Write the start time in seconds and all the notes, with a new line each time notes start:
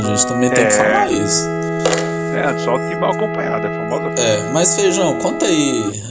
0.00 B3 F#4 B4 D#5
1.10 E3 G#4 E5
4.86 E4
5.37 D#4